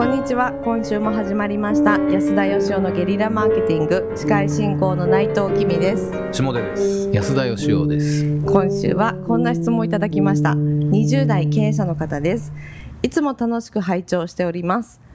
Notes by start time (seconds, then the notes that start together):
0.00 C#4
1.68 D4
2.50 G3
3.38 A3
4.21 D3
5.04 A3
5.49 G3
5.91 F#3
6.74 G3
7.58 D3
8.44 G3
8.85 F#3
9.26 E3
10.10 D3